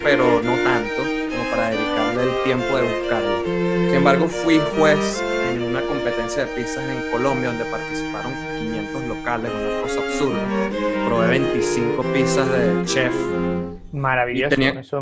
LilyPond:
<<
  \new Staff \with { instrumentName = "violin" } { \time 4/4 \tempo 4 = 140 ais'4 f''4 g''4 gis''4 | g''8 f''8 dis''4 f''8 dis''8 d''4 | c''2 d''4 dis''4 | f''4 d''2 g''4~ |
g''1~ | g''2 dis''4 f''4 | dis''8 cis''8 c''4 cis''8 dis''8 ais'4 | c''4 gis'4 g'8 f'4. | }
  \new Staff \with { instrumentName = "violin" } { \time 4/4 f'4 ais'2 c''4 | d''4 c''2~ c''8 ais'8 | a'2 ais'2 | c''4 ais'2.~ |
ais'1~ | ais'2 gis'2 | ais'4 c''8 ais'8 gis'2 | g'4. f'8 e'4 c'4 | }
  \new Staff \with { instrumentName = "viola" } { \time 4/4 d'4 f'4 dis'2 | d'4 g'4 f'2~ | f'2. g'4 | f'2. dis'4~ |
dis'1~ | dis'2. cis'8 c'8 | ais4 dis'4 f'2 | c'2 ais8 gis4. | }
  \new Staff \with { instrumentName = "cello" } { \time 4/4 ais4 d'4 dis'4 c'4 | b4 c'8 ais8 a4 ais4 | f2 ais8 a8 g4 | a4 ais2 dis'4~ |
dis'4 dis2.~ | dis2 c'4 cis'4 | g4 gis8 g8 f8 dis8 d4 | e4 f4 c4 f,4 | }
>>